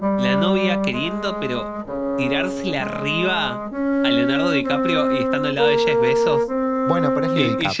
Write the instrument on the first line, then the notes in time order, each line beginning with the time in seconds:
bassoon
0.00 G3
0.91 G#3
1.86 C#3
2.78 G#3
3.70 C#4
4.62 C4
5.57 A#3
6.47 C4